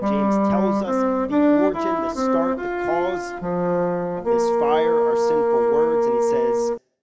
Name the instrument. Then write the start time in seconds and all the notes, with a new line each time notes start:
bassoon
0.00 G3
0.85 C4
1.30 D4
1.73 E4
2.15 C4
2.56 F4
3.40 F3
4.24 A#3